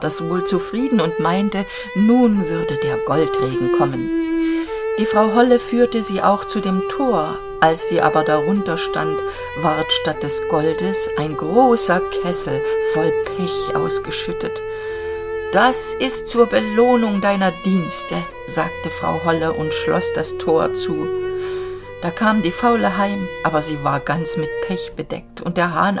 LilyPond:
\new Staff \with { instrumentName = "viola" } { \time 4/4 \tempo 4 = 77 g'4 a'4 b'4 a'4 | g'8 f'8 e'4 a'4 g'4~ | g'2 a'4 g'4 | b'4 a'4. g'4. |
a'4 g'4 a'2~ | a'4 b'4 cis''4. b'8~ | b'4 ais'4 fis'2 | b'2. ais'4 | }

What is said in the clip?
das wohl zufrieden und meinte nun würde der goldregen kommen. Die frau holle führte sie auch zu dem tor als sie aber darunter stand ward statt des goldes ein großer kessel voll pech ausgeschüttet. Das ist zur belohnung deiner dienste sagte frau holle und schloss das tor zu. Da kam die faule heim aber sie war ganz mit pech bedeckt und der hahn